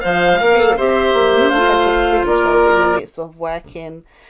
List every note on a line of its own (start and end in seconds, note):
0.00 0.40 F3
0.00 0.38 C5
0.00 0.75 F5
0.00 0.78 F5
0.40 0.78 A#3
0.40 0.58 A#4
0.58 0.77 A4
0.76 1.13 C4
0.76 1.53 G4
0.76 2.26 C5
0.76 1.49 E5
1.13 1.50 A#3
1.49 2.25 A3
1.49 2.24 F5
1.56 2.99 F4
2.25 2.99 A#3
2.25 2.99 A#4
2.25 2.99 D5